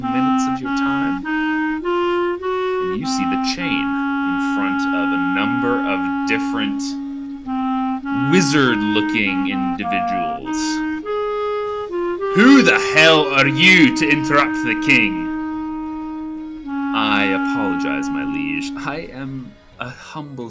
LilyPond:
\new Staff \with { instrumentName = "clarinet" } { \time 4/4 \tempo 4 = 101 c'4 cis'4 dis'4 f'4 | fis'4 c'4 cis'2~ | cis'1~ | cis'8 c'4 cis'4 dis'4 cis'8 |
c'8 ais4 dis'4 gis'4. | f'8 g'2 dis'4.~ | dis'1 | cis'1 | }